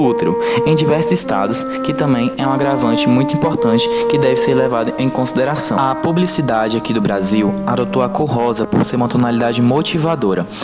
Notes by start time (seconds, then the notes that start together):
0.00 A#3
1.20 C4
2.37 D4
3.55 A#3
4.72 D#4
7.10 G3
8.26 G#3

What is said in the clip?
útero em diversos estados, que também é um agravante muito importante que deve ser levado em consideração. A publicidade aqui do Brasil adotou a cor rosa por ser uma tonalidade motivadora,